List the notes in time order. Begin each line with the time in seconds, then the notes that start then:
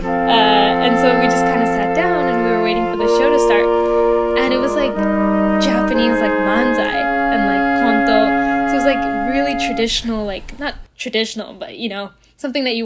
0.00 F3 C4 A4 F5
2.00 F4
2.97 A#3 A#4 D5
4.46 G#3
4.92 G3 D#4 D#5
5.91 G#3 G#4 C5
6.88 C#3 C#4 F5